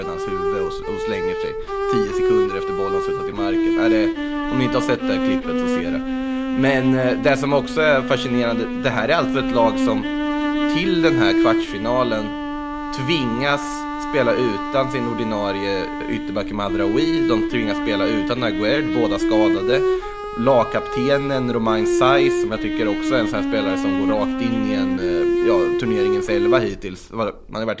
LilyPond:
\new Staff \with { instrumentName = "viola" } { \time 4/4 \tempo 4 = 72 g'4 a'4 g'8 fis'8 g'4 | e'4 d'4 c'8 b8 c'4~ | c'4 b2 c'4 | d'4 e'4 d'2~ |
d'1 | e'4 d'4 dis'4 e'8 fis'8 | gis'2 f'4 dis'4 | cis'4 c'4 f'4 fis'8 f'8 | }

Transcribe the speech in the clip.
än hans huvud och, och slänger sig tio sekunder efter bollen suttit i marken. Nej, det, om ni inte har sett det här klippet så se det. Men eh, det som också är fascinerande, det här är alltså ett lag som till den här kvartsfinalen tvingas spela utan sin ordinarie ytterback Madraoui. De tvingas spela utan Aguerd, båda skadade. Lagkaptenen Romain Saiz, som jag tycker också är en sån här spelare som går rakt in i en, eh, ja, turneringens elva hittills. Man har varit